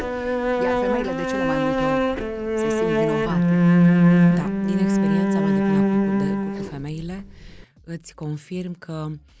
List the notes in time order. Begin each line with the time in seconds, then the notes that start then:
0.00 B3
1.05 C4
2.19 A3
3.28 F3
4.42 G3